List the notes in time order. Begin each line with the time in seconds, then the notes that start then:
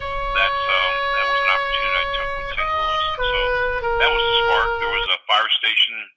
0.00 C#5
2.57 D#5
3.18 B4
3.82 A#4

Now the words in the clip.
that's um, that was an opportunity I took with St. Louis, and so that was the spark. There was a fire station